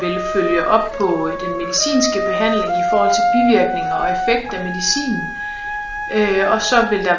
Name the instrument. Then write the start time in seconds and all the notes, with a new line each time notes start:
flute
0.00 D#5
0.91 C#5
1.78 D#5
2.67 F5
3.51 F#5
4.43 G#5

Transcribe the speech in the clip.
vil følge op på øh, den medicinske behandling i forhold til bivirkninger og effekt af medicinen. Øh, og så vil der